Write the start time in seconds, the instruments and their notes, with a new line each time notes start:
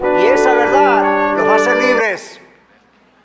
0.00 tuba B3, trombone D4, horn F#4, trumpet B4
0.32 tuba A3
0.66 tuba G3, horn G4
1.02 trumpet C#5
1.36 horn A4, trumpet D5
1.69 horn B4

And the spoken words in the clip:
Y esa verdad los va a hacer libres.